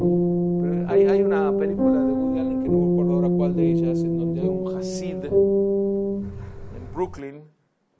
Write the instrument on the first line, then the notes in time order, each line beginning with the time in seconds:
tuba
0.00 F3
0.89 G3
1.78 C4
2.67 F3
3.54 E3
4.39 F#3
5.30 G3